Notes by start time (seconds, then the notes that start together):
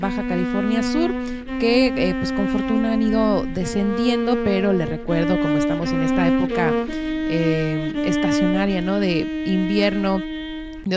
0.01 B3
1.46 C4
3.61 A#3
5.09 D4
5.83 C4
6.50 A#3
6.87 D#4
7.94 D4
8.67 D#4